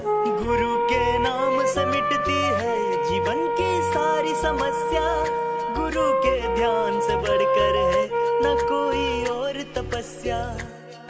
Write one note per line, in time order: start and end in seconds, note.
0.00 0.44 G#4
0.45 1.32 A#4
1.33 1.74 C5
1.74 2.62 D5
2.63 5.91 A#4
5.93 6.37 C5
6.37 7.24 A#4
7.25 8.08 C5
8.08 9.39 A#4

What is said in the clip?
गुरु के नाम से मिटती है जीवन की सारी समस्या। गुरु के ध्यान से बढ़कर है न कोई और तपस्या।